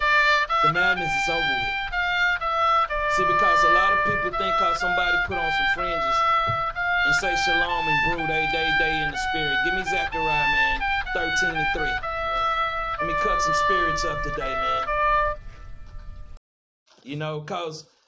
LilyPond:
\new Staff \with { instrumentName = "oboe" } { \time 4/4 \tempo 4 = 125 d''4 e''8 f''8 g''2 | f''4 e''4 d''2~ | d''4 e''4 f''4 g''4 | e''2 f''4 g''4 |
a''4 g''2 fis''4~ | fis''8 g''8 a''4. g''8 fis''4 | g''8 fis''8 e''2 d''4~ | d''2 e''4 d''4 | }